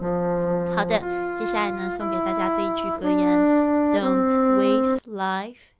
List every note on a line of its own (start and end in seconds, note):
0.00 1.00 F3
1.00 1.99 F4
1.99 2.99 E4
3.02 4.00 D4
4.00 4.99 C4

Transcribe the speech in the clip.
好的，接下来呢，送给大家这一句格言：Don't waste life